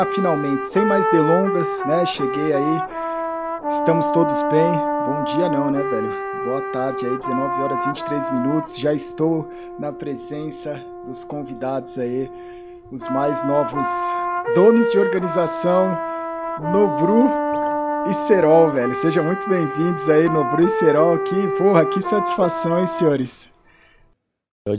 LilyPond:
\new Staff \with { instrumentName = "trombone" } { \time 4/4 \tempo 4 = 83 g'4 a'4 g'8 fis'8 g'8 fis'8 | e'4 d'2. | g'2 f'4 e'4 | f'1~ |
f'2 e'4 f'4 | ais'4 e'2 d'4~ | d'2 g'2 | f'8 a'8 g'4. f'8 e'4 | }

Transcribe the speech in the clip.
finalmente, sem mais delongas, né? Cheguei aí, estamos todos bem. Bom dia não, né, velho? Boa tarde aí, 19 horas 23 minutos. Já estou na presença dos convidados aí, os mais novos donos de organização, Nobru Serol, velho. Sejam muito bem-vindos aí no Bru Serol aqui. Porra, que satisfação, hein, senhores? Show